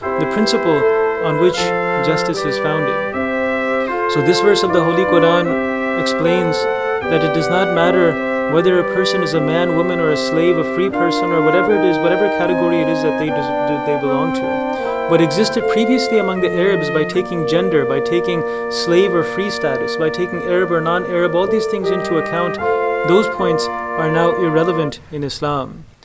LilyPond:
<<
  \new Staff \with { instrumentName = "trumpet" } { \time 4/4 \tempo 4 = 77 c''2 f''4 d''4 | e''4 c''4 d''4 e''4 | fis''4 g''8 fis''8 e''4 d''4 | e''2 f''4 g''4 |
gis''4 g''2. | f''4 dis''4 d''2~ | d''1 | dis''4 f''4 d''2 | }
  \new Staff \with { instrumentName = "horn" } { \time 4/4 g'4 a'8 b'8 c''4 b'4 | c''4 a'4 b'4 c''4~ | c''4 d''4. c''8 b'4 | c''2 ais'2 |
c''4 d''4 c''2~ | c''4 a'4 ais'2~ | ais'1~ | ais'4 c''4 ais'2 | }
  \new Staff \with { instrumentName = "trombone" } { \time 4/4 e'2 a'4 g'4~ | g'4 f'2 g'4 | a'4 g'2.~ | g'2 f'4 dis'4~ |
dis'4 d'4 c'8 d'8 e'4 | f'1~ | f'1 | g'4 f'2. | }
  \new Staff \with { instrumentName = "tuba" } { \time 4/4 c'8 b8 a4 f4 g4 | c'4 f'4 e'8 d'8 c'4 | b8 a8 b4 c'4 g4 | c'2 d'4 dis'4 |
c'4 b4 c'4 ais4 | a4 f4 ais2~ | ais2.~ ais8 a8 | g4 a4 ais2 | }
>>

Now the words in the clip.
the principle on which justice is founded so this verse of the holy quran explains that it does not matter whether a person is a man woman or a slave a free person or whatever it is whatever category it is that they, they belong to what existed previously among the Arabs by taking gender, by taking slave or free status, by taking Arab or non Arab, all these things into account, those points are now irrelevant in Islam.